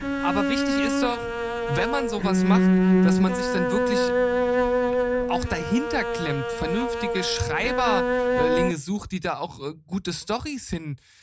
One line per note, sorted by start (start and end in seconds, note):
0.00 1.09 C#4
1.09 2.18 A#3
2.22 3.27 F#3
3.27 5.45 B3
5.45 7.63 A#3
7.65 8.71 B3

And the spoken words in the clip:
aber wichtig ist doch, wenn man sowas macht, dass man sich dann wirklich auch dahinter klemmt, vernünftige Schreiberlinge sucht, die da auch äh, gute Stories hin